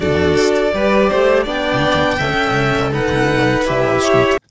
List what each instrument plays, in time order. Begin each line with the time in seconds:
0.00 cello D4, viola F#4, violin A4 D5
0.73 cello G3, viola G4, violin B4
1.09 cello A3, violin C5
1.43 cello B3, viola D4, violin D5 G5
2.17 cello C#4, viola A4, violin E5
2.91 cello D#4, violin B4 F#5
3.64 cello E4, viola G4, violin E5
4.02 violin C#5